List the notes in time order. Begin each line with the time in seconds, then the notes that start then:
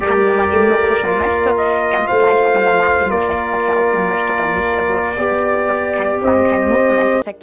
0.00 G3 G4 A#4 D5
0.52 A3
1.02 A#3 F4
1.57 D#5
2.07 A3 C5 F5
3.10 A#3 A#4 D5
5.17 B3 G4 D5
6.21 C4 C5 D#5